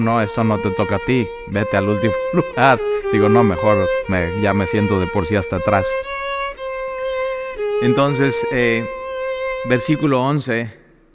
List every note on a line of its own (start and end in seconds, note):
0.00 1.51 A#4
1.52 2.52 C5
2.52 2.78 A#4
2.78 3.03 G#4
3.03 3.53 G4
3.53 4.03 C5
4.03 5.54 A#4
5.56 6.03 C5
6.03 6.54 C#5
6.57 7.56 C5
7.56 8.06 G#4
8.06 8.56 A#4
8.58 10.07 C5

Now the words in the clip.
no, esto no te toca a ti, vete al último lugar. Digo, no, mejor me, ya me siento de por sí hasta atrás. Entonces, eh, versículo 11,